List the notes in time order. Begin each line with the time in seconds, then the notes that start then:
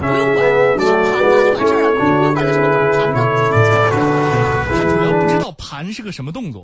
0.00 C#3 C#4 G#4 E5
0.38 B3
0.75 F#3 A3 F#4 D5
1.17 G#3 B3
1.56 A3 C#4 E4 C#5
1.97 D3 D4 F#4
2.34 E4 G#4 B4
2.76 C#3
3.13 B2 A4 C#5
3.51 A2 D5
3.89 D3 F#4 B4
4.31 B2
4.66 E3 E4 G#4
5.08 D4